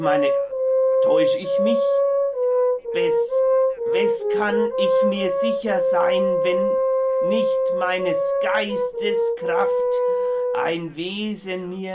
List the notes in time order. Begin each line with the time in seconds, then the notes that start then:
0.00 C#5
0.49 C5
1.41 C#5
2.33 B4
2.84 A#4
3.28 C5
3.77 A#4
4.19 G#4
4.47 A#4
4.70 C5
5.14 C#5
5.64 C5
7.96 C#5
8.68 B4
8.93 A#4
9.38 B4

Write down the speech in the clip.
meine, täusche ich mich? Wes, wes kann ich mir sicher sein, wenn nicht meines Geistes Kraft ein Wesen mir